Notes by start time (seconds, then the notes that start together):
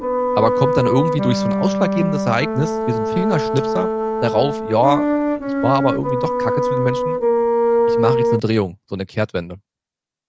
0.00 B3
1.17 G3
2.38 A3
4.81 D4
5.39 C#4
6.02 B3
7.19 A#3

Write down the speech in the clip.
aber kommt dann irgendwie durch so ein ausschlaggebendes Ereignis, wie so ein Fingerschnipser, darauf, ja, ich war aber irgendwie doch kacke zu den Menschen. Ich mache jetzt eine Drehung, so eine Kehrtwende.